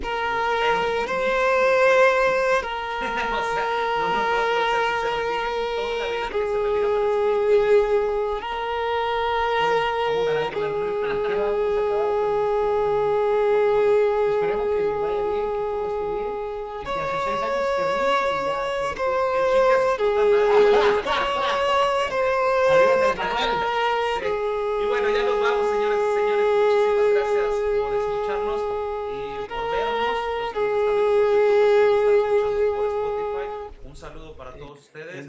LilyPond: \new Staff \with { instrumentName = "violin" } { \time 4/4 \tempo 4 = 57 ais'4 c''4. ais'4.~ | ais'2 gis'2 | ais'2 gis'2~ | gis'1 |
cis''2 c''4 gis'4 | cis''4 c''4 ais'4 gis'4~ | gis'1 | ais'4 gis'2. | }